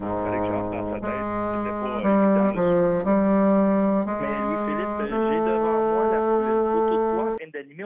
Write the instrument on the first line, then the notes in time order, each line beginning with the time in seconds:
bassoon
0.00 G#2
1.01 G#3
2.02 G3
2.55 F3
3.04 G3
4.05 G#3
5.10 A3